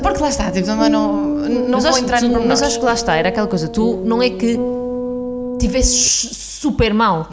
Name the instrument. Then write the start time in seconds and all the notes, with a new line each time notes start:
tuba
0.00 C#4
0.77 D4
1.51 B3
2.30 A#3
3.79 F#3
4.53 B3